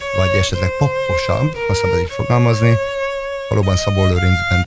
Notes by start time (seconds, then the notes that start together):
0.00 C#5
0.52 C5
1.54 A#4
2.09 C#5
3.63 D#5
4.15 F5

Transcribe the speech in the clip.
vagy esetleg popposabb, ha szabad így fogalmazni, és valóban Szabó Lőrincben